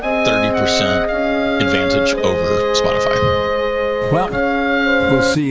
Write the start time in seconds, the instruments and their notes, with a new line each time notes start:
0.00 bassoon C4, viola G#4, horn D#5, oboe G#5
0.53 oboe F#5
1.07 bassoon C#4, oboe F5
1.64 horn C#5
2.13 bassoon G#3, horn C5, oboe D#5
4.28 bassoon C#4, horn C#5, oboe F5
4.84 horn C5